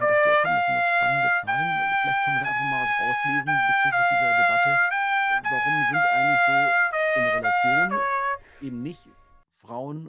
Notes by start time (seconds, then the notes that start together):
0.00 D5
0.44 F5
1.46 G5
2.44 G#5
3.46 G5
3.92 F5
4.90 G5
5.43 G#5
5.93 F5
6.92 D#5
7.43 F5
7.90 C#5